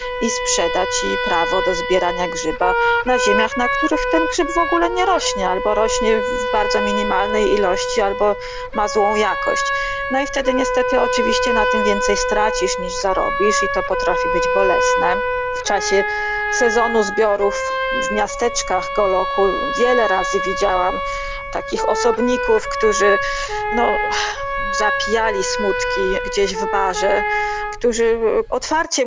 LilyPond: \new Staff \with { instrumentName = "oboe" } { \time 4/4 \tempo 4 = 69 b'2. ais'8 b'8 | cis''8 b'8 cis''8 ais'8 b'2~ | b'2 cis''2 | b'2. cis''4 |
b'2 gis'2 | c''4 cis''2.~ | cis''4 a'8 b'8 cis''4 gis'4 | cis''4 b'4. a'8 gis'4 | }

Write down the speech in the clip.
i sprzeda ci prawo do zbierania grzyba na ziemiach, na których ten grzyb w ogóle nie rośnie, albo rośnie w bardzo minimalnej ilości, albo ma złą jakość. No i wtedy niestety oczywiście na tym więcej stracisz niż zarobisz i to potrafi być bolesne w czasie sezonu zbiorów w miasteczkach Goloku. Wiele razy widziałam takich osobników, którzy no, zapijali smutki gdzieś w barze, którzy otwarcie